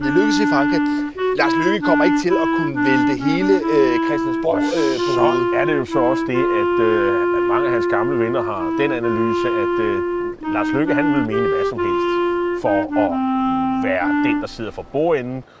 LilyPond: \new Staff \with { instrumentName = "clarinet" } { \time 4/4 \tempo 4 = 133 d'2~ d'8 fis'8 e'4 | d'4 e'4 d'4 cis'8 d'8 | e'2 d'8 e'8 f'4~ | f'4 e'4 f'2~ |
f'2. e'4 | f'2. dis'4 | d'4 g'4 f'2 | dis'8 d'8 c'2 d'4 | }